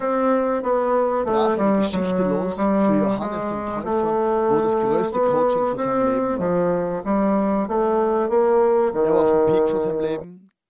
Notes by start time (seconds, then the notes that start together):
0.00 C4
0.62 B3
1.25 A3
1.57 G3
1.92 F#3
2.56 G3
3.19 G#3
3.84 A3
5.11 B3
5.76 C4
6.39 F3
7.04 G3
7.68 A3
8.29 A#3
8.93 D#3